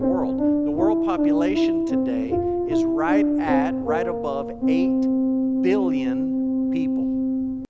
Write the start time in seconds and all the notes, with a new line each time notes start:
0.00 C4
0.37 D4
0.78 E4
1.16 D4
1.53 E4
1.89 C4
2.31 F4
2.70 E4
3.06 D4
3.47 C4
3.85 A#3
4.61 C4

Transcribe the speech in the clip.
world. The world population today is right at, right above 8 billion people.